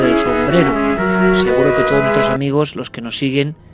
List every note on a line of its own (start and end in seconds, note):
0.00 0.24 C#4
0.00 0.24 E4
0.00 0.49 G#4
0.00 1.43 E5
0.26 0.51 B3
0.26 0.49 D#4
0.49 0.72 A#3
0.49 0.97 C#4
0.49 0.72 F#4
0.72 0.95 G#3
0.72 0.98 G#4
0.97 1.44 F#3
0.97 1.91 F#4
0.97 1.45 A#4
1.44 1.68 B3
1.44 2.36 B4
1.44 1.90 D#5
1.69 1.91 A#3
1.90 2.36 G#3
1.90 2.36 G#4
1.90 2.36 E5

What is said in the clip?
del sombrero. Seguro que todos nuestros amigos, los que nos siguen,